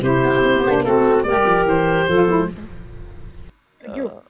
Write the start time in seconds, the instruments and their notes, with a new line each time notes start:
0.00 tuba C3, saxophone E4, clarinet G4, oboe C5
0.43 tuba C4
0.66 tuba A#3, saxophone D4
0.84 tuba A3, saxophone C4, clarinet F#4, oboe A4
1.23 tuba G3, saxophone G4, clarinet A#4, oboe D5
1.45 tuba F3
1.65 tuba E3, oboe C5
2.07 tuba F3, saxophone F4, clarinet A4
2.27 saxophone E4